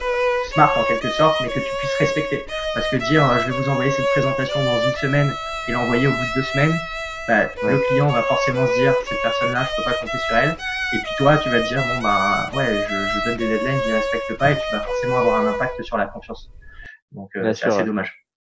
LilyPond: \new Staff \with { instrumentName = "violin" } { \time 4/4 \tempo 4 = 121 b'4 cis''4 dis''4 cis''4~ | cis''4 dis''4 e''4 cis''4~ | cis''4 d''4 e''2~ | e''2.~ e''16 b'8.~ |
b'16 cis''4 b'4 cis''4 dis''8.~ | dis''16 e''4 fis''4 dis''4. e''16~ | e''16 fis''4 dis''8. e''4 cis''4~ | cis''4 dis''4 b'2 | }